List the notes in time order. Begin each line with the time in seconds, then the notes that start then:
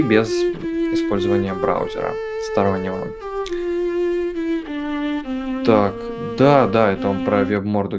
0.00 G4
0.25 F4
0.61 E4
1.15 F4
1.47 G4
1.76 A4
3.20 G4
3.48 F4
4.34 E4
4.67 D4
5.23 C4
5.82 A#3
6.96 C4